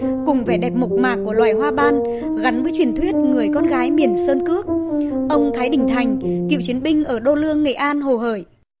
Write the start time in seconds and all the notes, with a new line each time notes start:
0.00 C4
0.45 F3
0.88 G3
1.33 A3
1.78 A#3
2.20 D#4
3.12 D4
3.57 E4
3.98 F4
4.67 E4
4.89 D4
5.10 C4
5.32 A#3
5.77 C4
6.22 F3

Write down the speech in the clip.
cùng vẻ đẹp mộc mạc của loài hoa ban gắn với truyền thuyết người con gái miền Sơn Cước. Ông Thái Đình Thành, cựu chiến binh ở Đô Lương, Nghệ An hồ hởi.